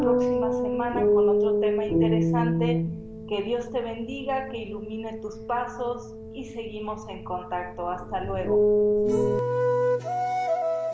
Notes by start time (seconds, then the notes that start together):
0.00 B3
0.95 G#3
1.90 E3
2.84 A3
8.45 G#3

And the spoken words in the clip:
próxima semana con otro tema interesante. Que Dios te bendiga, que ilumine tus pasos y seguimos en contacto. Hasta luego. Esperamos